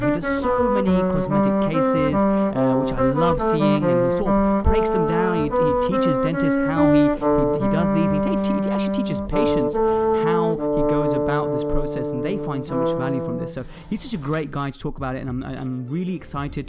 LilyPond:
\new Staff \with { instrumentName = "bassoon" } { \time 4/4 \tempo 4 = 142 d'8 cis'8 b4 fis4 g4 | c'4 g4 c4 c'8 b8 | a8 g8 f4 g4 a4~ | a4 b4 c'4 cis'4 |
d'4 d4 g2~ | g2 d4 a4~ | a4 d2.~ | d2 e2 | }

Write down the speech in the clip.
He does so many cosmetic cases, uh, which I love seeing, and he sort of breaks them down. He, he teaches dentists how he, he, he does these, and he, t- he actually teaches patients how he goes about this process, and they find so much value from this. So he's such a great guy to talk about it, and I'm, I'm really excited